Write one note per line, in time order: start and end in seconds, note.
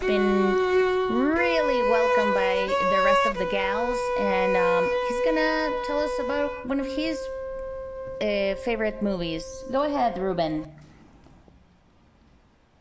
0.01 1.35 F#4
1.36 2.67 B4
2.67 3.34 C#5
3.35 6.67 B4
6.67 10.65 C5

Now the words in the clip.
been really welcomed by the rest of the gals, and um, he's gonna tell us about one of his uh, favorite movies. Go ahead, Ruben.